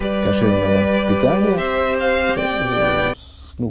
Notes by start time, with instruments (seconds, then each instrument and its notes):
0.00 cello G3, viola G4, violin B4 D5
1.57 cello C4, violin C5 E5
1.99 violin F5
2.36 violin D5 G5
2.80 cello B3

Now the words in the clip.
кошерного питания, э, ну,